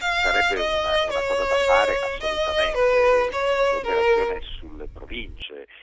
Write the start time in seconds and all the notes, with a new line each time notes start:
0.00 F5
0.56 D#5
1.10 C#5
2.20 D#5
2.74 B4
3.32 C#5
3.83 A#4